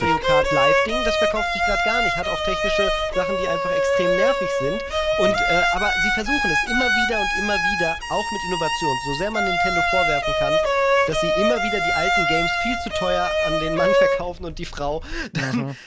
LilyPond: \new Staff \with { instrumentName = "violin" } { \time 4/4 \tempo 4 = 135 ais'8 c''8 cis''4 dis''4 f''4~ | f''4 dis''2 cis''4~ | cis''2. dis''4 | f''4 fis''4 gis''4 fis''4 |
gis''2 ais''2~ | ais''4 f''2 dis''4 | cis''4 dis''4 f''2~ | f''4 dis''2 cis''4 | }